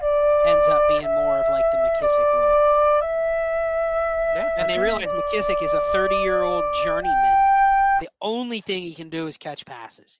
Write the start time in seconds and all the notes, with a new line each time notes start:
0.00 D5
1.02 E5
2.01 D5
3.00 E5
5.04 D5
7.01 G5